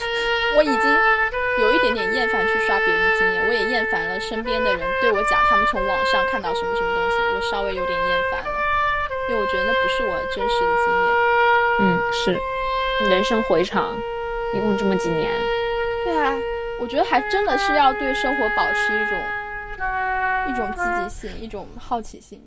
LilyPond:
\new Staff \with { instrumentName = "oboe" } { \time 4/4 \tempo 4 = 91 ais'4 a'4 b'4 a'4~ | a'2~ a'8. b'8 c''8 d''16~ | d''8. c''4 ais'2 c''16~ | c''8. d''4 c''2 ais'16~ |
ais'2~ ais'8. c''4~ c''16~ | c''8. ais'2.~ ais'16~ | ais'2 gis'8 g'8 gis'4~ | gis'2 fis'4. f'8 | }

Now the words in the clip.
我已经。有一点点厌烦去刷别人的经验，我也厌烦了身边的人对我讲他们从网上看到什么什么东西，我稍微有点厌烦了，因为我觉得那不是我真实的经验。嗯，是，人生回场，一共这么几年。对啊，我觉得还真的是要对生活保持一种一种积极性，一种好奇心。